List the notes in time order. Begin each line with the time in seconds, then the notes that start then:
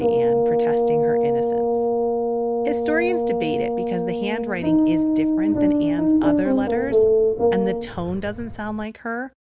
0.00 A#3
4.62 D#4
5.55 D4
5.97 D#4
6.23 D4
6.44 C4
6.66 A#3
6.90 A3
7.39 A#3